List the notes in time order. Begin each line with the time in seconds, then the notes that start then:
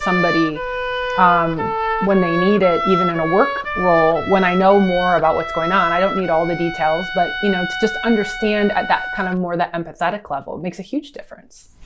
0.00 D5
0.55 B4
1.57 A4
2.08 C#5
2.61 E5
3.13 C#5
3.64 D5
4.14 E5
4.69 F#5
5.23 E5
6.22 F#5